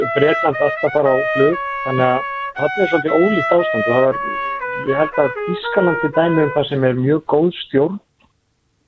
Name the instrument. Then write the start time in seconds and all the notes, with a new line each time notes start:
trumpet
0.00 E5
0.52 D#5
0.76 E5
0.86 F#5
1.04 D#5
1.52 C#5
2.55 F#5
3.07 E5
3.58 D#5
4.11 C#5
4.59 B4
4.86 C#5
5.12 B4
5.35 G#4
5.63 A#4
6.13 B4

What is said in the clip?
Breitland alltaf bara á flug. Þannig að það er svolítið ólíkt ástand. Og það var, ég held að Ískalandi dæmi um það sem er mjög góð stjórn.